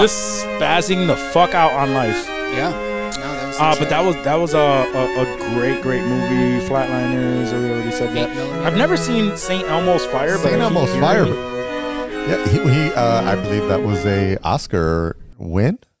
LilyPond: <<
  \new Staff \with { instrumentName = "violin" } { \time 4/4 \tempo 4 = 134 dis''2 f''4 g''4 | gis''4 g''4 f''2~ | f''2 fis''8 gis''8 a''4 | gis''4 a''2 gis''4 |
fis''2. e''4~ | e''4 fis''8 e''8 dis''4 cis''4~ | cis''4 dis''2 fis''4 | f''4 dis''2 f''4 | }
  \new Staff \with { instrumentName = "violin" } { \time 4/4 c''2 cis''2 | dis''8 f''8 dis''8 cis''8 c''4 cis''4~ | cis''2 a'8 b'8 cis''4~ | cis''1~ |
cis''4 b'2.~ | b'4 cis''4. b'4. | ais'4 b'2 gis'4~ | gis'4 ais'4 gis'2 | }
  \new Staff \with { instrumentName = "viola" } { \time 4/4 gis'2. ais'4 | gis'8 f'8 g'4 gis'2~ | gis'2 fis'2 | f'4 fis'2 e'4~ |
e'4 dis'2 gis'4~ | gis'4 fis'4. gis'16 a'16 gis'4 | fis'2 d'4 dis'4 | cis'4. c'16 ais16 c'4 gis4 | }
  \new Staff \with { instrumentName = "cello" } { \time 4/4 gis2 cis'4 c'8 ais8 | c'8 d'8 dis'4 gis4 cis'4~ | cis'2 d'4 cis'8 b8 | cis'4 fis2 cis'4 |
a4 b2 e4~ | e4 ais4 b4 e4 | fis4 b,4 b4 c'4 | cis'4 fis4 gis4 cis4 | }
>>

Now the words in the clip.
Just spazzing the fuck out on life. yeah. No, that was. Uh, but that was that was a, a a great great movie. Flatliners. We already said that. Eight millimeter. I've never seen Saint Elmo's Fire, but I Saint keep Elmo's hearing- Fire. But yeah, he he. Uh, I believe that was a Oscar win.